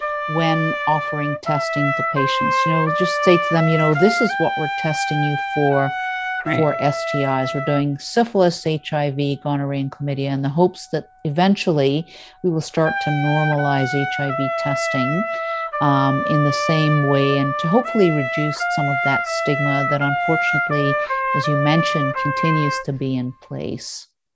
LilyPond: \new Staff \with { instrumentName = "trumpet" } { \time 4/4 \tempo 4 = 84 d''2 e''4 c''4 | d''4 e''8 f''8 g''2 | fis''4 e''2 fis''4~ | fis''1~ |
fis''2 g''4 fis''4 | e''2 d''2~ | d''4 e''4 f''4 e''4 | f''4 d''8 c''8 d''4 c''4 | }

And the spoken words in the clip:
when offering testing to patients. You know, just say to them, you know, this is what we're testing you for. Right. For STIs, we're doing syphilis, HIV, gonorrhea, and chlamydia in the hopes that eventually we will start to normalize HIV testing um, in the same way and to hopefully reduce some of that stigma that unfortunately, as you mentioned, continues to be in place.